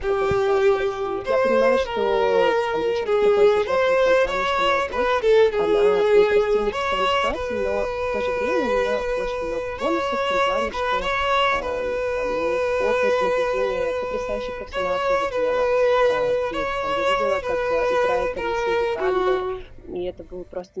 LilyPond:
\new Staff \with { instrumentName = "violin" } { \time 4/4 \tempo 4 = 98 g'2 c''4 ais'4~ | ais'4 gis'4 c''4 cis''4 | b'8 a'8 gis'2 cis''4 | b'1 |
cis''4. b'8 cis''4 b'4~ | b'1 | cis''4 b'2 cis''4~ | cis''8 b'4. ais'4 fis'4 | }